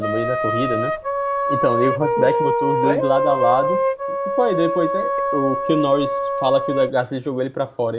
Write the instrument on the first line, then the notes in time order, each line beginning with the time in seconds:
saxophone
0.00 D#5
1.02 C#5
1.98 A#4
2.97 C5
3.95 C#5